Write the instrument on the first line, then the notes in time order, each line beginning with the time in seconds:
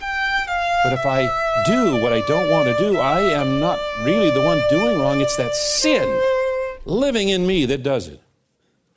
violin
0.00 G5
0.47 F5
0.95 E5
1.92 D5
2.93 E5
3.38 D5
5.80 C5